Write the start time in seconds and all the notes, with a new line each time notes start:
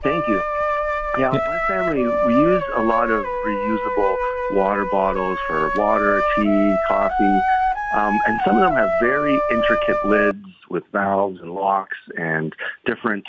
0.02 D5
1.30 E5
1.95 D5
2.59 C#5
3.23 B4
5.14 C#5
5.79 D5
6.44 E5
7.09 F#5
7.74 G#5
8.39 F#5
8.70 E5
9.02 D5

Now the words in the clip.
Thank you. Yeah, yeah, my family, we use a lot of reusable water bottles for water, tea, coffee, um, and some of them have very intricate lids with valves and locks and different